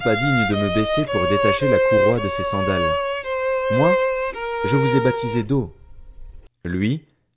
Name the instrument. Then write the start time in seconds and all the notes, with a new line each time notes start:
violin
0.00 F5
0.52 D#5
1.07 C#5
1.59 C5
2.17 C#5
3.23 C5
4.33 A#4